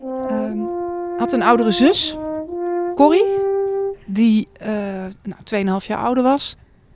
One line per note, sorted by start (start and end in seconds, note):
0.00 0.48 C4
0.48 1.98 F4
1.99 2.47 D#4
2.47 2.96 F4
2.96 3.96 G4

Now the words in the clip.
Uh, had een oudere zus, Corrie, die uh, nou, 2,5 jaar ouder was.